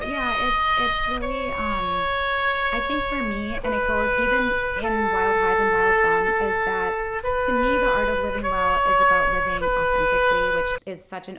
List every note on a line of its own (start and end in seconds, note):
0.00 1.20 D#5
1.21 3.61 C#5
3.63 4.82 B4
4.82 7.22 A4
7.23 8.42 B4
8.42 9.61 C#5
9.61 10.78 B4